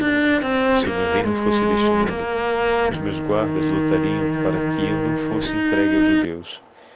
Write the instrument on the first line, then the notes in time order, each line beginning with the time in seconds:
cello
0.00 D4
0.42 C4
0.86 A#3
1.24 G#3
2.09 A#3
2.92 D#3
5.45 D#4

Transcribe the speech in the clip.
mundo. Se o meu reino fosse deste mundo, os meus guardas lutariam para que eu não fosse entregue aos judeus.